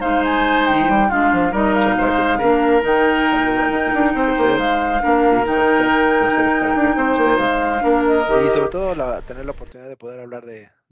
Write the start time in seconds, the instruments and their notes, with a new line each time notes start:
0.00 bassoon G#3, clarinet D#4, oboe C5, flute F5
0.23 flute G#5
0.67 flute G5
0.88 bassoon G3
1.08 bassoon G#3, clarinet D4, oboe F4, flute F5
1.32 bassoon F3
1.51 bassoon G3, clarinet D#4, oboe A#4, flute D#5
1.73 flute F5
1.97 bassoon G#3, oboe C5
2.38 bassoon A#3, clarinet D4, oboe A#4
2.81 bassoon D#3, clarinet D#4, flute G5
3.70 bassoon D#4
3.94 bassoon D4
4.14 bassoon C4, oboe C5
4.37 bassoon A#3
4.57 bassoon G#3, flute F5
5.00 bassoon A#3, clarinet D4, oboe A#4
5.43 bassoon D#3, clarinet D#4, flute G5
6.31 bassoon D#4
6.75 bassoon D4
6.95 bassoon C4, oboe C5
7.17 bassoon A#3
7.38 bassoon G#3, flute F5
7.79 bassoon A#3, clarinet D4, oboe A#4
8.06 flute D#5
8.27 bassoon D#3, clarinet G4